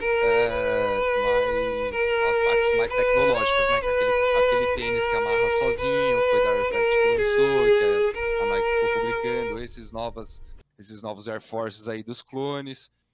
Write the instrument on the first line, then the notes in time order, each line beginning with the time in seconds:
violin
0.00 A#4
0.49 B4
1.91 A#4
2.90 B4
3.34 C#5
3.81 B4
4.80 A#4
5.77 B4
6.70 A#4
7.17 G#4
8.14 A#4